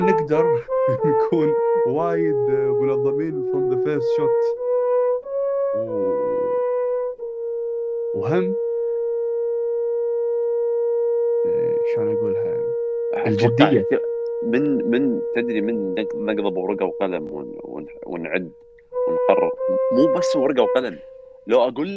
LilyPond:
\new Staff \with { instrumentName = "horn" } { \time 4/4 \tempo 4 = 92 a'8 ais'8 c''8 a'8 ais'4 gis'4~ | gis'4 fis'4 ais'4 b'4 | cis''4 b'2 ais'4~ | ais'1~ |
ais'1~ | ais'1~ | ais'1~ | ais'4 b'4 c''4. b'8 | }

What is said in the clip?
نقدر نكون وايد منظمين from the first shot. و... وهم آه، شلون أقولها؟ الجدية. أتوقع من من تدري من نق- نقلب ورقة وقلم ون- ون- ونعد ونقرر. مو بس ورقة وقلم. لو أقول